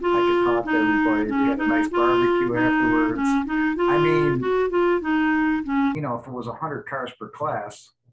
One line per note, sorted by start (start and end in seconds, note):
0.00 0.62 F4
0.63 1.26 D#4
1.26 1.56 C#4
1.56 1.87 D#4
1.91 2.51 F4
2.51 3.13 D#4
3.13 3.44 C#4
3.45 3.75 D#4
3.75 4.38 F4
4.39 4.69 F#4
4.69 5.01 F4
5.01 5.63 D#4
5.63 5.94 C#4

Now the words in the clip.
I could talk to everybody. We had a nice barbecue afterwards. I mean, you know, if it was 100 cars per class